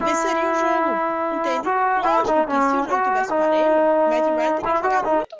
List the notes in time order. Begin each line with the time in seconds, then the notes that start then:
0.00 E4
1.65 F#4
2.03 E4
2.27 D#4
2.47 C#4
2.89 F#4
3.29 D#4
4.64 E4
4.83 F#4
5.04 D#4